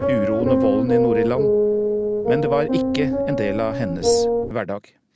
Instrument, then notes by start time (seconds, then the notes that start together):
tuba
0.00 C#4
0.45 C4
0.88 A#3
1.35 G#3
2.25 A#3
2.68 C4
3.10 C#4
4.02 A#3